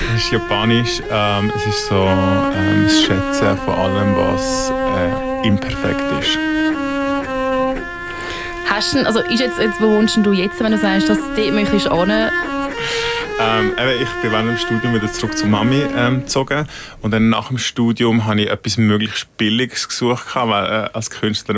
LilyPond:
\new Staff \with { instrumentName = "cello" } { \time 4/4 \tempo 4 = 118 f'2 gis'2 | cis'4 dis'4 cis'4 c'4~ | c'2.~ c'16 cis'8.~ | cis'16 dis'4 cis'4 c'4 f'8.~ |
f'1~ | f'4 dis'4 cis'4. dis'8 | f'8 cis'8 ais'4 gis'8 fis'8 f'4~ | f'2 dis'8 cis'4. | }